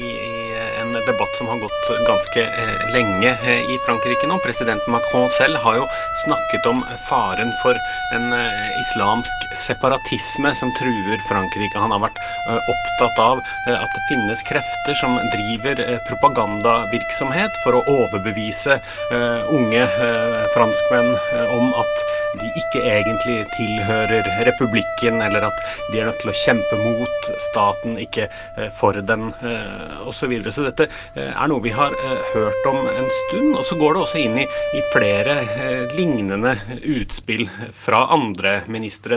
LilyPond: \new Staff \with { instrumentName = "violin" } { \time 4/4 \tempo 4 = 53 cis''4. d''8 e''4 cis''4 | d''4 e''4 fis''2~ | fis''8. a''2 f''4 g''16~ | g''8. f''4 e''2~ e''16~ |
e''8. d''2. e''16~ | e''8. f''4 e''4 d''4~ d''16~ | d''8. e''2.~ e''16 | c''2 d''2 | }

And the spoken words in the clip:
i, en debatt som har gått ganske eh, lenge eh, i Frankrike nå. President Macron selv har jo snakket om faren for en islamsk separatisme som truer Frankrike. Han har vært opptatt av at det finnes krefter som driver propagandavirksomhet for å overbevise unge franskmenn om at de ikke egentlig tilhører republikken, eller at de er nødt til å kjempe mot staten, ikke eh, for den osv. Så, videre. så dette eh, er noe vi har eh, hørt om en stund. Og så går det også inn i, i flere lignende utspill fra andre ministre.